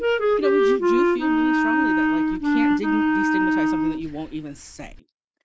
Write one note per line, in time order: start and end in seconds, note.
0.00 0.19 A#4
0.19 0.39 G#4
0.40 0.79 G4
0.79 1.17 F4
1.17 2.37 D#4
2.39 2.79 D4
2.79 3.99 D#4